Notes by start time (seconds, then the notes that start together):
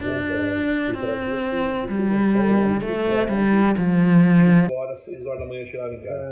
0.00 D4
0.94 C4
1.88 G3
2.81 A3
3.28 G3
3.77 F3